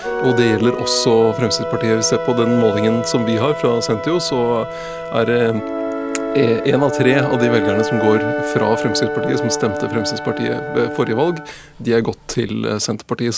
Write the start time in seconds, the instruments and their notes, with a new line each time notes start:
0.00 bassoon A#3, horn F#4, violin C#5, clarinet F#5
0.58 bassoon B3, violin B4, clarinet D#5
1.18 bassoon E3, horn G#4, clarinet E5
5.54 bassoon C#4, horn E4, violin A4
6.68 horn D4, bassoon D4, clarinet F#5
8.58 bassoon D3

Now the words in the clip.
Og det gjelder også Fremskrittspartiet. Hvis vi ser på den målingen som vi har fra Sentio, så er det en av tre av de velgerne som går fra Fremskrittspartiet, som stemte Fremskrittspartiet ved forrige valg, de er gått til Senterpartiet.